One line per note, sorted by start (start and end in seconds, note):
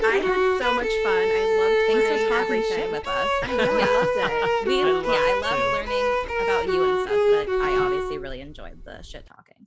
0.00 0.10 A4
0.11 0.21 G4
0.21 0.61 F#4
0.61 0.81 B4
0.82 3.04 A4
3.04 3.44 C#5
3.47 4.27 B4
4.27 4.65 A#4
4.65 5.04 F#4
5.04 5.43 B4
5.43 5.83 C#5
5.86 6.26 B4
6.28 6.67 A#4
6.67 7.07 F#4
7.08 7.47 G#4
7.47 8.27 F#4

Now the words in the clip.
I had so much fun. I loved Thanks for talking everything. shit with us. I know, I loved it. We I love yeah, I loved too. learning about you and stuff, but like I obviously really enjoyed the shit talking.